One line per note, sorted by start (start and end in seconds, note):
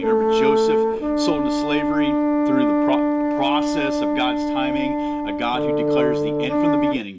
0.00 0.95 A3
1.00 5.52 D4
5.52 6.47 D3
6.47 6.95 D4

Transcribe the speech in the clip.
Remember, Joseph sold into slavery through the pro- process of God's timing, a God who declares the end from the beginning.